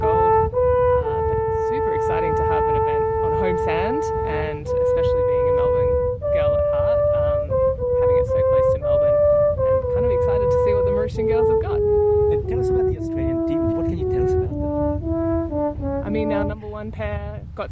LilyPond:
\new Staff \with { instrumentName = "horn" } { \time 4/4 \tempo 4 = 116 a'4 b'4 a'2~ | a'1~ | a'4 b'2. | d''2~ d''8 c''8 b'4 |
c''4 d''4. c''8 b'4~ | b'4. a'4 gis'4. | fis'4 e'2 fis'4 | d'4 e'4 d'8 cis'8 d'4 | }